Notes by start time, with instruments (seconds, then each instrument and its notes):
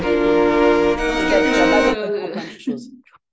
0.00 cello A#3, viola D4, violin F4 A#4
0.97 viola D#4, violin A#4 F#5
1.48 cello C4